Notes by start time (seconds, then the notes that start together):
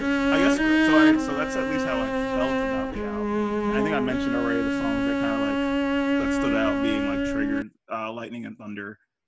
0.00 C#4
0.57 D#4
1.14 C4
2.95 G#3
4.10 C#4